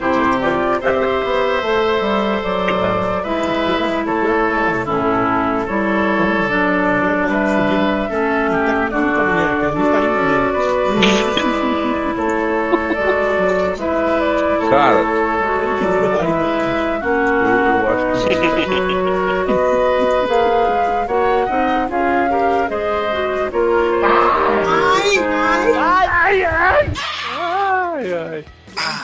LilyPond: <<
  \new Staff \with { instrumentName = "flute" } { \time 4/4 \tempo 4 = 74 c''8 d''8 e''2 d''4 | e''4 cis''4 a'4 cis''4 | d''4 e''2 d''4~ | d''2. cis''4 |
d''4 e''8 d''8 cis''4. d''8 | e''4 fis''4 dis''4 cis''4 | dis''4 f''4 fis''4 f''4 | dis''4 cis''2 c''4 | }
  \new Staff \with { instrumentName = "oboe" } { \time 4/4 g'4 c''2. | b'4 a'4 e'4 a'4~ | a'4 b'4 a'8 g'8 fis'4 | a'4 b'2 a'4~ |
a'4 b'4 a'2 | b'4 fis'4. b'4 ais'8 | b'2 cis''8 dis''8 gis'8 ais'8 | c''4 ais'8 c''8 ais'4 gis'4 | }
  \new Staff \with { instrumentName = "clarinet" } { \time 4/4 e'8 f'8 g'4 a'2 | e'2 cis'4 e'4 | d'2 cis'4 d'4 | fis'2 e'2 |
fis'4 e'2 fis'4 | e'4 cis'4 dis'8 e'8 fis'4~ | fis'4 gis'4 fis'8 dis'8 f'8 g'8 | gis'8 fis'8 f'4 g'4 dis'4 | }
  \new Staff \with { instrumentName = "bassoon" } { \time 4/4 c4 c'8 b8 a8 g8 fis4 | gis4 a4 a,4 g4 | fis4 g4 a4 d4 | d'8 cis'8 b8 a8 gis4 a4 |
gis8 fis8 gis4 a4 gis8 fis8 | gis4 ais4 b4 fis4 | b4 ais8 gis8 ais8 c'8 cis'4 | gis4 ais4 dis4 gis4 | }
>>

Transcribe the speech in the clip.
dito o nome do cara. Caralho. O pior, o pior que tem razão, cara. É um velho careca fudido e tá comendo muita mulher, cara. A gente tá rindo dele. Cara, É ele que devia tá rindo da gente. eu, eu acho que não, cara. Ai, ai.